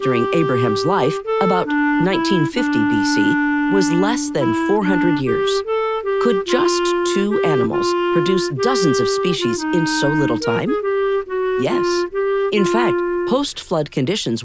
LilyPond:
\new Staff \with { instrumentName = "clarinet" } { \time 4/4 \tempo 4 = 144 g'2. a'4 | d'4 e'4 d'2~ | d'2~ d'8 e'4 d'8~ | d'8 g'4 a'4 g'4 f'8~ |
f'4. g'4 f'4.~ | f'8 g'2 f'8 dis'4~ | dis'4 ais'8 gis'8 g'4 fis'4 | f'4 g'4 f'2 | }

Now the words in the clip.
during Abraham's life, about 1950 BC, was less than 400 years. Could just two animals produce dozens of species in so little time? Yes. In fact, post flood conditions